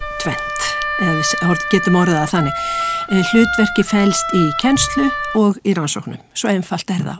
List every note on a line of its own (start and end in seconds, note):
0.00 2.31 D5
2.33 3.07 E5
3.07 3.84 F5
3.85 4.62 E5
4.62 5.38 D5